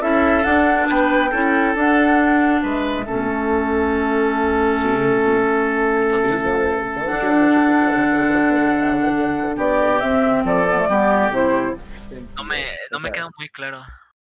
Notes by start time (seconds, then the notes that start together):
0.00 C#4 E4 A4 E5
0.43 D4 F#5
0.89 B3 B4 G5
1.30 C#4 E4 A4
1.74 D4 F#5
2.62 G#3 B4 E5
3.06 A3 C#4 A4
7.06 D4 F#5
7.93 D3
9.55 B3 G4 D5
10.00 C4 E5
10.44 F3 A4 D5
10.68 B3
10.78 A3
10.88 G3 B3 G4
11.29 C3 E4 C5